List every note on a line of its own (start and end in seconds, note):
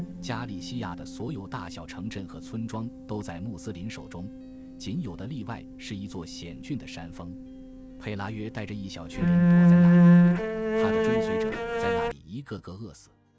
0.00 9.20 C4
9.20 10.36 F3
10.36 11.52 A3
11.54 12.12 A#3